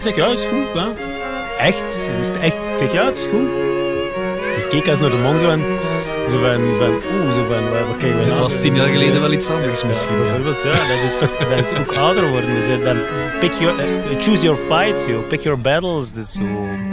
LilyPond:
<<
  \new Staff \with { instrumentName = "violin" } { \time 4/4 \tempo 4 = 124 dis''2 f''2 | dis''2~ dis''8 cis''4.~ | cis''2~ cis''8 dis''4 cis''8~ | cis''8 dis''8 cis''8 b'4 cis''4 dis''8 |
e''16 fis''16 e''8 dis''8 cis''2 dis''8~ | dis''8 e''4 fis''4 dis''4. | e''8 fis''4 gis''4 e''4.~ | e''8 dis''4. cis''2 | }
  \new Staff \with { instrumentName = "violin" } { \time 4/4 c''2 cis''2~ | cis''4. c''4 gis'4.~ | gis'8 ais'8 b'8 cis''4. b'8 ais'8~ | ais'4. gis'4 fis'4.~ |
fis'8 gis'4 ais'2 b'8~ | b'4. cis''4 b'4.~ | b'8 cis''4 gis'2 cis''8 | b'8 a'8 gis'8 fis'8 f'2 | }
  \new Staff \with { instrumentName = "viola" } { \time 4/4 gis'2. ais'4~ | ais'4 gis'4 fis'8 f'4.~ | f'8 fis'2.~ fis'8~ | fis'8 g'4 dis'8 e'8 dis'8 cis'8 b8~ |
b4. fis'2~ fis'8~ | fis'8 gis'4 fis'2 gis'8~ | gis'8 fis'4 dis'4 e'8 dis'8 cis'8~ | cis'4 c'4 gis2 | }
  \new Staff \with { instrumentName = "cello" } { \time 4/4 gis2 cis'8 c'8 ais8 gis8 | fis4 gis4. cis4.~ | cis8 fis8 gis8 ais8 fis8 b4 fis8 | e8 dis4 gis4 ais4 b8~ |
b8 e4 fis2 b8 | ais8 gis4 ais4 b4 ais8 | gis8 ais4 c'4 cis'8 b8 a8 | gis8 fis8 gis4 cis2 | }
>>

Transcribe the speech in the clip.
zeg, ja, is goed. Ja. Echt? Is het echt? Ik zeg, ja, het is goed. Die keek als naar de mong zo. Zo van, van oeh, zo van, wat, wat we Dit nou? was tien jaar geleden wel iets anders Ja, misschien. Ja, bijvoorbeeld, ja. dat is toch dat is ook ouder worden. Dus, eh, dan pick your, eh, choose your fights, yo. pick your battles. Dus zo,